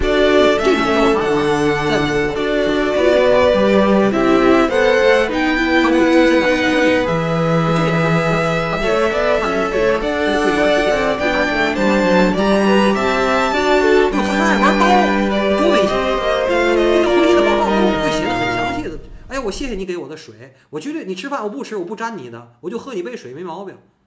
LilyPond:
<<
  \new Staff \with { instrumentName = "violin" } { \time 4/4 \tempo 4 = 102 d''4 e''4 fis''2 | d''2. e''4 | fis''4 g''4 fis''2 | e''1~ |
e''4 fis''2 g''4 | a''4 ais''4 a''2 | g''2 d''4 dis''4 | f''8 dis''8 d''4 dis''4 f''4 | }
  \new Staff \with { instrumentName = "violin" } { \time 4/4 a'1~ | a'4 b'2 g'4 | c''4 b'2.~ | b'2. cis''8 d''8 |
e''8 cis''8 d''2. | c''4 d''8 b'8 e''4 d''8 a'8 | b'2. c''4~ | c''4 ais'2. | }
  \new Staff \with { instrumentName = "viola" } { \time 4/4 fis'4 cis'4 d'2 | fis'2 g'4 e'4 | a'4 dis'8 e'4. dis'4 | gis'2. a'4~ |
a'2. d'4~ | d'4 g'2 fis'4 | d'2 g'2 | f'2 dis'2 | }
  \new Staff \with { instrumentName = "cello" } { \time 4/4 d'4 a4 d2 | d'4 b4 g4 c'4 | b8 a8 b2. | e2. a8 b8 |
cis'8 a8 d'4. c'8 b8 a8 | g8 fis8 g4 c'4 d'4 | g2. c'8 ais8 | a4 ais8 gis8 g8 dis8 ais,4 | }
>>